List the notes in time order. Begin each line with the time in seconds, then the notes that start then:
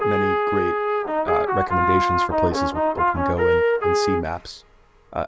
0.00 G#4
1.07 D#4
1.26 G#4
1.48 F#4
1.69 F4
2.30 D#4
2.53 C#4
2.74 D#4
2.98 F4
3.15 C#4
3.37 A#4
3.81 G#4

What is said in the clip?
many great uh, recommendations for places where people can go and and see maps uh,